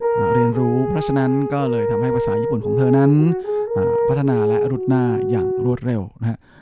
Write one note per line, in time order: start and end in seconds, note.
0.00 0.52 A#4
0.52 1.58 G#4
1.59 2.60 A#4
2.60 3.13 G#4
3.18 3.44 F#4
3.44 3.67 G#4
3.67 4.19 A#4
4.20 4.72 G#4
4.73 5.78 F#4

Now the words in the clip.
เรียนรู้ เพราะฉะนั้นก็เลยทำให้ภาษาญี่ปุ่นของเธอนั้นพัฒนาและรุดหน้าอย่างรวดเร็วนะฮะ